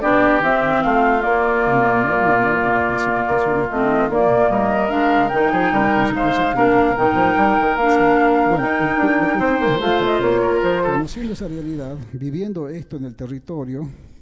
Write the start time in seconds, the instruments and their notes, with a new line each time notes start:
0.00 bassoon B3, clarinet D4, oboe G4, flute D5
0.42 bassoon C4, clarinet C4, flute E5
0.82 bassoon A3, oboe F4, flute F5
1.20 clarinet A#3, bassoon A#3, flute D5
2.06 bassoon A#2
3.27 bassoon A#3
3.69 bassoon A3, clarinet C4, flute D#5
4.09 bassoon A#3, clarinet A#3, flute D5
4.49 bassoon G3, oboe A#4, flute D#5
4.88 bassoon G#3, clarinet D4, flute F5
5.28 bassoon D#3, clarinet D#4, flute G5
5.51 bassoon F3, oboe G#4
5.71 bassoon G3, oboe A#4
6.15 bassoon G#3, oboe C5, flute F5
6.53 bassoon A#3, clarinet D4, oboe A#4
6.95 bassoon D#3, clarinet D#4, flute G5
7.14 bassoon F3
7.37 bassoon G3
7.59 bassoon D#3
7.76 bassoon A#3, clarinet D4, flute F5
8.57 clarinet D#4, bassoon D#4, flute G5
8.96 bassoon D4
9.39 bassoon C4, oboe C5
9.60 bassoon A#3
9.79 bassoon A3, clarinet F4, flute F5
10.05 flute D#5
10.20 bassoon A#3, flute C#5
10.41 oboe A#4
10.62 bassoon F3, flute C5
10.82 oboe A4